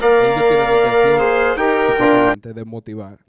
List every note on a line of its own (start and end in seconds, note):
0.00 1.56 A#3
0.00 1.17 A#4
0.00 1.18 D5
0.00 1.57 F5
1.18 1.56 G#4
1.18 1.57 C5
1.56 1.95 D#4
1.56 1.96 G4
1.56 2.34 A#4
1.56 2.34 G5
1.97 2.34 D4
1.97 2.34 F4